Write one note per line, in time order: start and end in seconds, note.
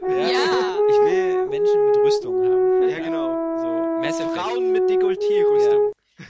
0.01 0.74 F#4
0.74 1.09 G#4
1.09 1.46 F#4
1.47 2.21 G#4
2.21 2.95 F#4
2.95 4.42 E4
4.43 5.16 F#4
5.16 5.90 G#4